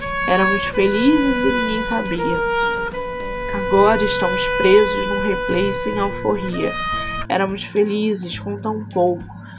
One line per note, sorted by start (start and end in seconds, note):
0.00 0.72 C#5
0.73 2.17 B4
2.18 2.90 A#4
2.92 6.52 B4
6.52 7.24 D#5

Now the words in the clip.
Éramos felizes e ninguém sabia. Agora estamos presos num replay sem alforria. Éramos felizes com tão pouco.